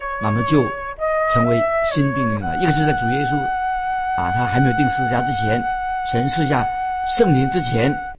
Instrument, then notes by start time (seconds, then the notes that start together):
flute
0.00 C#5
0.97 D#5
1.44 E5
1.90 C#5
2.40 F#5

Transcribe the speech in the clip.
那么就成为新命令了。一个是在主耶稣啊，他还没有定十字架之前，神赐下圣灵之前